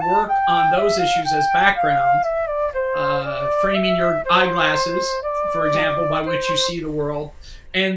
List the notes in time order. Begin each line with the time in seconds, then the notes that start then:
0.00 A5
0.28 G5
0.77 E5
0.98 F5
1.24 G5
1.75 F5
2.24 E5
2.47 D5
2.73 C5
3.25 D5
3.74 E5
4.24 C5
5.22 D5
6.25 C5